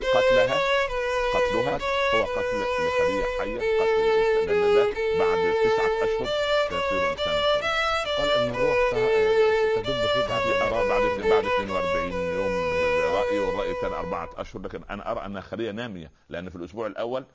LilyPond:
\new Staff \with { instrumentName = "violin" } { \time 4/4 \tempo 4 = 134 c''4 cis''4 b'2 | cis''4 b'2. | a'2 gis'4 a'4~ | a'2 d''4 cis''4 |
d''4 e''4 d''4 b'4 | a'2 d''4 cis''4 | b'4 a'8 b'8 cis''4 b'4~ | b'1 | }